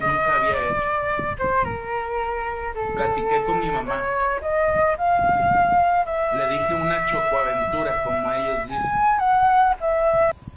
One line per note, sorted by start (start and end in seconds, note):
0.00 0.53 D#5
0.53 1.36 D5
1.38 1.64 C5
1.64 2.74 A#4
2.74 3.85 A4
3.85 4.40 C#5
4.41 4.96 D#5
4.97 6.06 F5
6.06 8.67 E5
8.69 9.19 G#5
9.19 9.74 F#5
9.80 10.32 E5